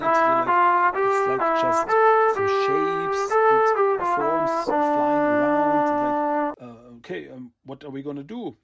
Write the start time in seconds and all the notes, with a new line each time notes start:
0.01 E4
0.46 F4
0.94 G4
1.40 E4
1.87 A4
2.35 G4
3.30 A4
3.75 G4
3.99 F4
4.20 E4
4.69 D4